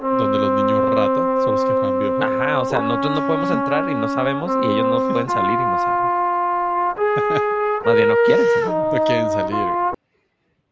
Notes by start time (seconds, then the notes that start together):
0.00 C4
2.76 C#4
4.44 C4
5.27 F4
6.97 G#4
7.84 A#4
8.67 D#4
9.51 F4